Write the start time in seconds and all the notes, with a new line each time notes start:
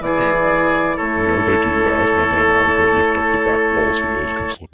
0.00 E3 E4 G#4 D5
0.96 A3 A4 C#5